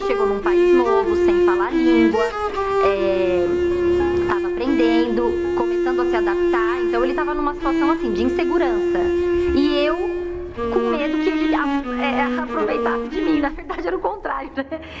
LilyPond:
\new Staff \with { instrumentName = "viola" } { \time 4/4 \tempo 4 = 142 g'4 f'4 g'8 f'4. | e'4 ais'8 gis'8 g'4 f'4~ | f'2. e'4 | f'1~ |
f'2 e'4 f'4~ | f'1~ | f'4 ais4 dis'4. cis'8 | b4. ais16 gis16 ais4 dis'4 | }